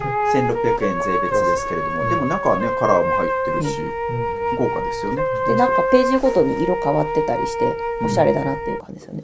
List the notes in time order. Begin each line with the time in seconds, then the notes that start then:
0.00 G#4
0.53 A#4
0.79 C#5
1.30 C5
1.56 C#5
2.59 C5
3.63 A#4
5.16 C5
6.24 A#4